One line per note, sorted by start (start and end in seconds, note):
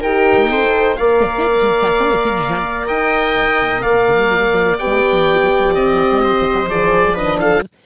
0.00 0.98 D#4
0.00 0.49 G4
0.00 0.48 A#4
0.00 0.96 G5
0.49 0.97 A4
0.49 0.98 C5
0.96 2.89 A#3
0.96 4.79 A#4
0.96 2.87 D5
0.96 2.87 F5
2.87 3.84 D#4
2.87 3.82 D#5
2.87 3.81 G5
3.81 4.78 A#3
3.81 6.20 D5
3.81 4.76 F5
4.78 5.73 B3
4.78 6.68 G4
4.78 5.74 G5
5.73 6.66 C4
5.73 6.69 D#5
6.23 7.14 C5
6.66 7.62 F3
6.66 7.15 G#4
6.66 7.17 D5
7.14 7.62 D4
7.14 7.38 B4
7.14 7.39 D#5
7.39 7.62 A4
7.39 7.62 F5